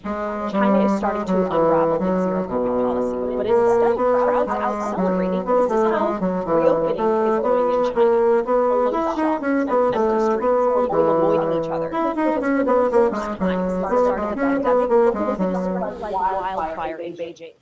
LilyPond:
\new Staff \with { instrumentName = "bassoon" } { \time 4/4 \tempo 4 = 121 gis4 g4 gis8 fis8 e4 | fis4 b,2 ais4 | b4 gis4 fis4 b8 a8 | gis8 fis8 e4 a4 b4 |
ais4 b4 e'8 dis'8 cis'8 b8 | a4 b4 e2 | e'8 dis'8 cis'8 b8 ais8 gis8 fis4 | b8 gis8 cis'8 b8 ais8 gis8 fis4 | }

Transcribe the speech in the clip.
China is starting to unravel its zero COVID policy. But instead of crowds out celebrating, this is how reopening is going in China. Closed shops, empty streets, people avoiding each other. Because for the first time since the start of the pandemic, COVID is spreading like wildfire in Beijing.